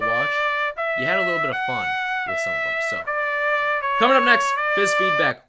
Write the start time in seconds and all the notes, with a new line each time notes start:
0.00 D5
0.77 E5
1.52 F#5
2.28 E5
3.06 D5
3.81 C#5
4.56 D5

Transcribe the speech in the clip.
watch, you had a little bit of fun with some of them. So, coming up next, Fizz feedback.